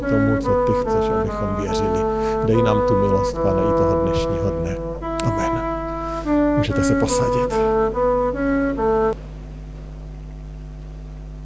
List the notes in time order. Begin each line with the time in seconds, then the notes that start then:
0.00 C#4
0.43 B3
0.84 A3
1.26 G#3
1.66 A3
2.52 B3
3.32 E3
5.00 E4
6.24 D4
6.69 C#4
7.07 B3
7.49 A3
7.93 B3
8.32 C#4
8.77 A3